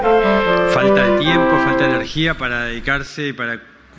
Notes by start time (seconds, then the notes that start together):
0.00 A3 A4 C5 F5
0.21 G3 E5
0.44 F3 D5
0.79 G3 G4 B4
1.03 F4
1.23 C3 E4 G4 C5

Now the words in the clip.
falta de tiempo, falta de energía para dedicarse y para